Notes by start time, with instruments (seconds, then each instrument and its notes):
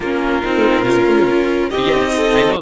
0.00 cello A#3, viola C#4, violin F4 A#4
0.42 cello C4, viola D#4
0.84 cello C#4, viola F4
1.69 cello C4, viola D#4, violin G4 D#5
2.16 violin A4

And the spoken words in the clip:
Favorite student. It, yes, I know